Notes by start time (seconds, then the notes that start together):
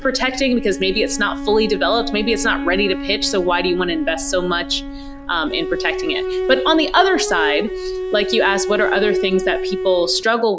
0.00 C#4
5.46 F#4
6.93 G#4
7.66 F#4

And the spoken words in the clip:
protecting because maybe it's not fully developed, maybe it's not ready to pitch. So why do you want to invest so much um, in protecting it? But on the other side, like you asked, what are other things that people struggle